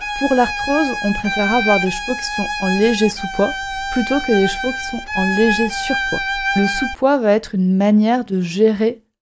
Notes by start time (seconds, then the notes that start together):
0.00 G#5
1.24 G5
1.86 G#5
3.16 G5
5.07 G#5
5.69 G5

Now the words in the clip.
Pour l'arthrose, on préfère avoir des chevaux qui sont en léger sous-poids plutôt que des chevaux qui sont en léger surpoids. Le sous-poids va être une manière de gérer